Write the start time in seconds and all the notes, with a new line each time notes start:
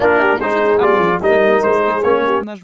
0.00 A#3 D4 F4 A#4
0.19 G4
0.38 G#3 D#4 G#4 C5
0.80 G3 F4 D5
0.98 F3
1.21 G3 D#4 A#4 D#5
1.62 G#3 C5
1.80 G#4
2.03 A#3 C#4 C#5
2.25 G4